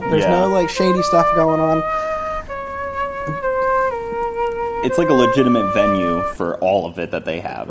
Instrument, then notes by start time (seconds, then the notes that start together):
flute
0.00 A#4
0.75 C5
0.96 D5
1.46 D#5
2.47 C#5
3.42 C5
3.90 A#4
4.88 C5
5.35 D5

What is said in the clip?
There's Yeah. no like shady stuff going on. It's like a legitimate venue for all of it that they have.